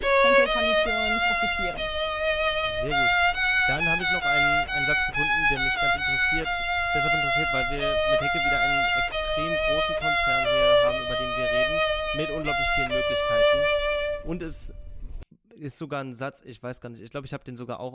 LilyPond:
\new Staff \with { instrumentName = "violin" } { \time 4/4 \tempo 4 = 135 cis''4 dis''4 f''2 | dis''2~ dis''8 f''4 fis''8~ | fis''8 gis''8 fis''8 f''4 fis''4 gis''8~ | gis''8 fis''8 f''8 fis''4 f''4.~ |
f''4. dis''4 f''4.~ | f''8 dis''2 f''4 d''8~ | d''8 dis''2.~ dis''8 | f''4 d''2. | }